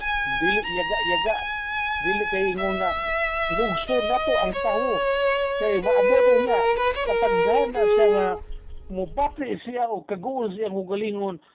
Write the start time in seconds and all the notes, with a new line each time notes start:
0.00 G#5
0.64 A#5
1.26 G#5
2.57 E5
3.87 D#5
4.52 C#5
5.83 B4
6.47 A#4
6.77 B4
6.95 C#5
7.05 A#4
7.74 G#4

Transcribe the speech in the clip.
dili yaga-yaga dili kay ingon na lugso nato ang tawo. Kay maabot niya pasagdan na siya nga mubati siya o kaguol siya hugalingon